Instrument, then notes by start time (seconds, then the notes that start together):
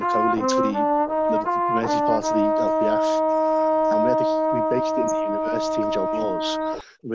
trombone
0.00 F4
0.39 C4
0.72 D4
1.08 D#4
1.45 F4
1.86 D4
2.21 D#4